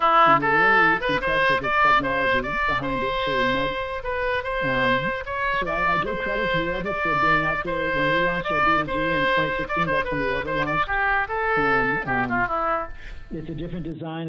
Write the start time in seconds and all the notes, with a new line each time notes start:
0.00 E4
0.41 A4
1.00 B4
1.21 C5
1.62 D5
2.02 C5
2.43 D5
2.82 C5
4.03 B4
4.43 C5
5.25 C#5
5.65 D5
6.05 C5
6.84 D5
7.66 C5
8.43 D5
8.87 C5
9.68 D5
9.86 C5
10.04 B4
10.46 C5
10.65 D5
10.87 G4
11.28 A4
12.06 G4
12.29 F4
12.47 E4